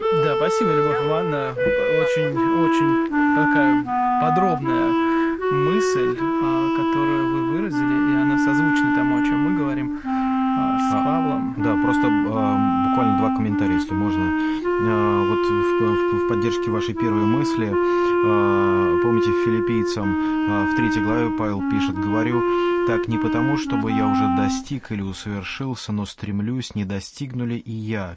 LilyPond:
\new Staff \with { instrumentName = "clarinet" } { \time 4/4 \tempo 4 = 78 a'2 b'4 e'4 | d'4 b4 e'4 fis'4 | e'2 d'2~ | d'4 c'2 d'4 |
c'4. d'8 dis'4 f'4~ | f'2 e'4 f'4~ | f'2 dis'2 | cis'8 dis'8 f'4 dis'8. cis'16 c'4 | }